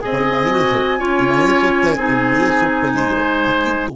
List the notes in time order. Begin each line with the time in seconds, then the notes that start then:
0.00 C4 G#4 D#5 G#5
0.50 F#4
0.98 C#4 F4 C#5
1.95 C4 D#4 G#4
2.93 G#3 C5